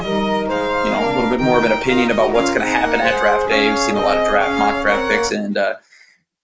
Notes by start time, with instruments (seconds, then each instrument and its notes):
0.00 double bass G3, saxophone D#4, flute A#4, violin D#5
0.48 double bass G#3, flute C5, violin F5
0.94 double bass A#3, saxophone D4, flute A#4
1.37 double bass D#3, saxophone D#4, violin G5
1.86 double bass D#4, saxophone F4, violin F5
2.08 saxophone F#4, violin D#5
2.34 double bass C#4, saxophone F4, violin F5
2.55 double bass C4, saxophone D#4, flute G#4, violin F#5
2.82 double bass A#3, flute A#4
3.01 double bass G#3, saxophone G#4, flute C5
3.48 double bass C#4, flute C#5, violin F5
3.93 double bass C4, flute D#5, violin D#5
4.39 double bass C#4, flute C#5, violin F5
4.85 double bass C4, saxophone A#4, violin F#5
5.10 double bass A#3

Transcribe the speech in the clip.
you know a little bit more of an opinion about what's going to happen at draft day. We've seen a lot of draft mock draft picks, and uh,